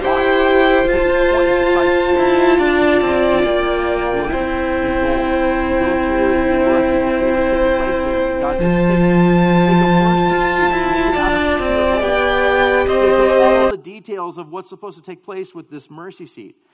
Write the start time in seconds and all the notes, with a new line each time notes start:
0.00 E4 G4 C5 G5
0.84 F4 A5
2.17 E4
2.58 D4 D5
3.01 C4
3.43 A#3 G5
4.27 C4 E4 C5
8.58 F3 F4 A5
10.29 F4
10.71 E4
11.12 D4 D5
11.59 C4
12.01 B3 G4 G5
12.87 C4 C5 D#5